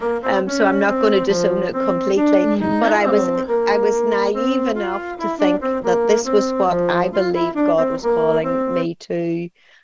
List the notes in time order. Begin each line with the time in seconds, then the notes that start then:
0.00 A#3
0.22 C4
0.45 C#4
0.87 C4
1.28 F3
1.72 C4
2.15 D4
2.59 D#4
3.03 C4
3.47 A#3
4.33 C4
4.75 F4
5.18 E4
5.38 D4
5.60 C4
5.83 A#3
6.24 C4
6.68 F3
7.12 F4
7.34 E4
7.54 D4
7.77 C4
8.02 A#3
8.42 C4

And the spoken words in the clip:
Um, so I'm not going to disown it completely. No. But I was I was naive enough to think that this was what I believed God was calling me to.